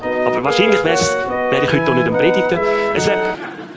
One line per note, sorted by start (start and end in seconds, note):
0.00 0.44 B3
0.00 0.43 D#4
0.00 0.44 F#4
0.00 0.42 D#5
0.44 0.63 A#3
0.44 0.86 G#4
0.44 0.86 B4
0.44 0.85 F5
0.63 0.82 G#3
0.82 1.24 A#3
0.82 1.70 F#4
0.82 1.27 C#5
0.82 1.27 F#5
1.27 1.69 B3
1.27 2.94 B4
1.27 1.69 D#5
1.69 2.11 E3
1.69 2.10 E4
1.69 2.11 G#5
2.10 2.54 B3
2.10 2.52 D#4
2.10 2.55 F#5
2.54 2.94 G#3
2.54 2.96 E4
2.54 2.96 E5
2.94 3.35 F#3
2.94 3.35 D#4
2.94 3.35 A4
2.94 3.35 F#5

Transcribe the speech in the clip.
Aber wahrscheinlich wäre ich heute auch nicht am Predigten. Es, wär,